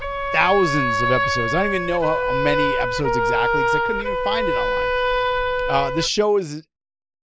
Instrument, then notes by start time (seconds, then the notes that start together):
oboe
0.00 C#5
2.01 B4
3.03 A#4
4.04 B4